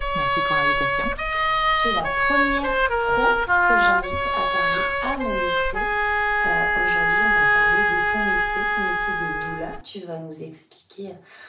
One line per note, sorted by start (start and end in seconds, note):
0.00 1.15 C#5
1.17 2.03 D#5
2.03 2.61 C#5
2.62 2.89 C5
2.89 3.47 A#4
3.47 4.02 F4
4.02 5.17 C#5
5.19 5.74 C5
5.74 9.77 G#4